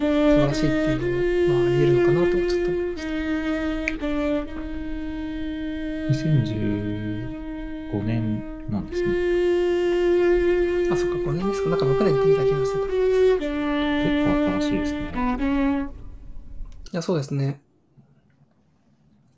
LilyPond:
\new Staff \with { instrumentName = "viola" } { \time 4/4 \tempo 4 = 121 d'4 dis'4 f'2~ | f'2 dis'2 | d'4 dis'2.~ | dis'1~ |
dis'2 f'2~ | f'2. g'4~ | g'2 fis'4 d'4~ | d'2~ d'8 b8 cis'4 | }